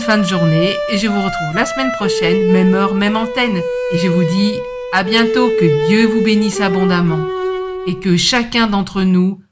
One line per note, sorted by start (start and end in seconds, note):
0.00 1.00 D5
1.05 1.52 F5
1.52 2.01 E5
2.01 3.01 A4
3.03 5.02 B4
5.02 6.52 A4
6.53 7.03 G4
7.06 8.06 F#4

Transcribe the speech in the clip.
fin de journée et je vous retrouve la semaine prochaine, même heure, même antenne. Et je vous dis à bientôt, que Dieu vous bénisse abondamment et que chacun d'entre nous,